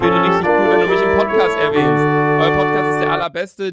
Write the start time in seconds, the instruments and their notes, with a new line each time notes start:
0.00 tuba F3, trombone C#4, horn A4, trumpet A4
0.25 horn G4
0.42 tuba A#3, trombone D4, horn F4, trumpet D5
0.64 tuba A3
0.85 tuba G3, trombone E4, horn A#4
1.27 tuba A3, horn A4, trumpet C#5
1.70 tuba D3, trombone F#4, trumpet D5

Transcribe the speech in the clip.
wäre richtig cool, wenn du mich im Podcast erwähnst. Euer Podcast ist der allerbeste,